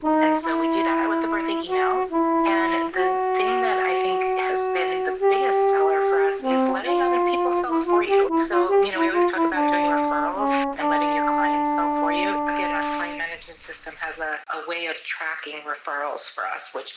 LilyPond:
\new Staff \with { instrumentName = "saxophone" } { \time 4/4 \tempo 4 = 145 dis'4 e'2. | fis'4 e'2 fis'4~ | fis'1~ | fis'8 g'2. c'8~ |
c'8 f'2 e'8 f'8 g'8 | e'8 f'8 g'8 e'8 f'8 e'8 d'4~ | d'4 cis'4 d'2~ | d'1 | }